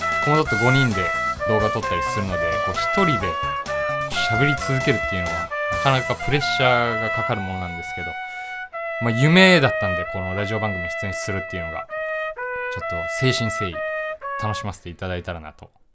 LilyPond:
\new Staff \with { instrumentName = "trumpet" } { \time 4/4 \tempo 4 = 131 e''4 f''4 e''4 d''4 | c''4 d''4 e''4 cis''4 | d''4 f''4 e''2 | d''4 e''8 f''16 g''16 f''4 e''4 |
fis''2. e''4~ | e''4 dis''4 e''2~ | e''2 dis''4 b'4 | e''2 dis''4 cis''4 | }